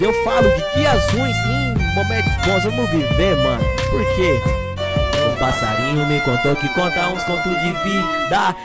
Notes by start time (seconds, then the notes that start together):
0.00 A#4
0.28 C5
0.57 D5
1.15 F5
1.78 G5
2.38 F5
2.68 D#5
2.99 D5
3.57 C5
4.76 D5
5.35 E5
5.95 F5
6.54 G5
7.14 F5
7.73 E5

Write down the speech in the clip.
Eu falo de dias ruins em momentos bons. Vamos viver, mano. Por quê? Um passarinho me contou que conta uns contos de vida.